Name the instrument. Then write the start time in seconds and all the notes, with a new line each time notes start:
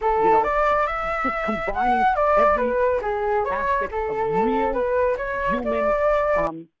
flute
0.01 A4
0.43 D5
0.86 E5
1.73 F#5
2.15 D5
2.57 B4
3.01 G#4
3.44 C#5
3.91 A4
4.73 B4
5.17 C#5
5.64 D5